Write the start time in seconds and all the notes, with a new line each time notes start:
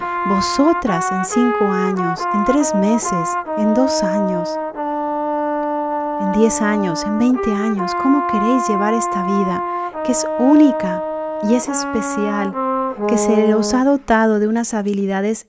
0.00 F4
0.86 F#4
1.30 G#4
1.96 F#4
2.18 F4
2.59 D#4
3.04 F4
3.45 D#4
4.74 D4
7.35 G4
7.77 F4
9.93 D#4
11.67 C#4
12.52 C4
12.96 G#3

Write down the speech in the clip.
vosotras en cinco años, en tres meses, en dos años en 10 años, en 20 años, cómo queréis llevar esta vida, que es única y es especial, que se os ha dotado de unas habilidades